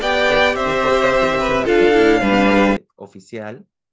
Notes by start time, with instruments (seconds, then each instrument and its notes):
0.00 cello B3, viola G4, violin D5 G5
0.54 cello C4, violin C5 E5
1.39 violin B4
1.64 cello D4, viola F4, violin A4 F5
1.93 viola E4
2.21 cello G3, viola D4, violin B4